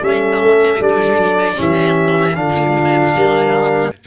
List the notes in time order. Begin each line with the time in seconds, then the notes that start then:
0.00 G3 C#4 A4 E5
0.40 A3
0.79 G3 D4 D5
1.17 F#3
1.54 E3 C#4 G4
1.61 E5
2.35 D3 D4 F4 F5
3.15 G3 A#4